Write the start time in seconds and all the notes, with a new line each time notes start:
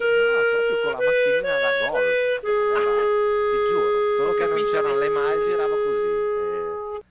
0.00 A#4
0.98 B4
1.43 C#5
1.92 B4
2.42 G#4